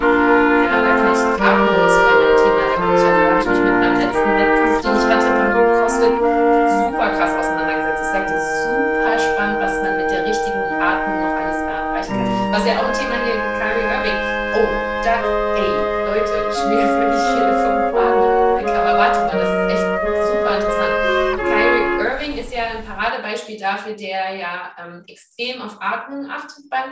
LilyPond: <<
  \new Staff \with { instrumentName = "flute" } { \time 4/4 \tempo 4 = 87 ais'4 c''4 d''4 c''4~ | c''4 ais'2 c''4 | ais'4 f''4 g''2~ | g''1~ |
g''4. ais''4 gis''4.~ | gis''2 dis''2 | f''2 fis''4 f''4 | dis''2. cis''4 | }
  \new Staff \with { instrumentName = "oboe" } { \time 4/4 f'2 ais'2 | a'4 f'4 g'4 f'4~ | f'4 ais'2.~ | ais'1~ |
ais'2~ ais'8 c''4.~ | c''1 | cis''1~ | cis''2 c''4 gis'4 | }
  \new Staff \with { instrumentName = "clarinet" } { \time 4/4 d'4 c'4 g'2 | f'8 dis'8 d'4 dis'4 c'4 | ais8 c'8 d'4 dis'2~ | dis'1~ |
dis'1~ | dis'2 gis'2~ | gis'2 fis'4 gis'4 | ais'4 gis'4. fis'8 f'4 | }
  \new Staff \with { instrumentName = "bassoon" } { \time 4/4 ais4 a4 g8 f8 dis4 | f4 ais,4 dis4 a4 | ais2 dis'2 | dis2.~ dis8 dis'8~ |
dis'4. g4 gis4.~ | gis1 | cis'4 c'4 ais4 gis4 | fis4 gis2 cis4 | }
>>